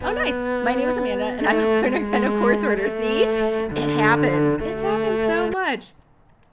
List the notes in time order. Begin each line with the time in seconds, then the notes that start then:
0.00 B3
1.39 A3
1.85 G#3
2.77 A3
3.70 D3
4.59 A3